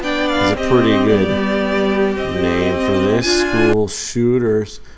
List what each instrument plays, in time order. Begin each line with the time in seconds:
0.00 cello B3, viola D4, violin D5 G5
0.28 violin F5
0.54 cello C4, viola C4, violin G4 D#5
1.08 cello G3, viola B3, violin D5
2.15 viola C4, cello C4, violin D#5
3.21 cello D4, viola F4, violin F4 G#5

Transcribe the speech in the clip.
is a pretty good name for this. School shooters